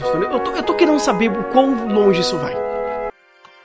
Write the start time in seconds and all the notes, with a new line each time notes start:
0.00 B3 F#4 D#5
0.30 A#3 C#4 C#5
0.61 G#3 D#4 G#4 B4
1.24 A#3 C#4 F#4 C#5
1.85 B3 D#5
2.50 G#3 G#4 E5